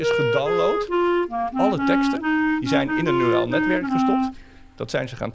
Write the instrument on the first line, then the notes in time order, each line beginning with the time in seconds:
clarinet
0.00 A#4
0.42 G#4
0.88 F4
1.28 A#3
1.52 C4
1.74 C#4
2.20 D#4
2.62 C#4
2.85 D#4
3.03 F4
3.47 D#4
3.80 C#4
3.88 C4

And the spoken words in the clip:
is gedownload. Alle teksten, die zijn in een neuraal netwerk gestopt. Dat zijn ze gaan